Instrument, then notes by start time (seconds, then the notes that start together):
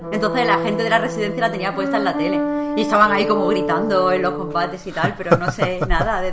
bassoon
0.00 E3
1.72 C#4
2.11 D4
3.02 D3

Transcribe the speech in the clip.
Entonces la gente de la residencia la tenía puesta en la tele. Y estaban ahí como gritando en los combates y tal, pero no sé nada de